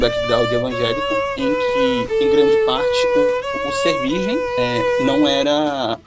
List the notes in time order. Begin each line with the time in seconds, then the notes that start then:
0.00 D5
0.70 C#5
1.38 B4
2.09 A4
2.74 B4
3.42 C#5
4.08 B4